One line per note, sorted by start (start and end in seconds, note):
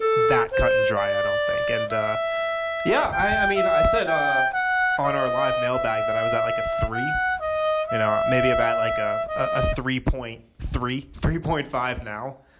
0.00 0.48 A4
0.51 0.94 C5
0.94 1.89 D5
1.89 3.08 E5
3.11 3.55 G5
3.55 4.02 E5
4.05 4.52 G5
4.52 5.00 F#5
5.01 5.71 D#5
5.71 6.90 E5
6.91 7.39 F#5
7.39 7.86 D#5
7.86 9.27 E5
9.27 9.74 D#5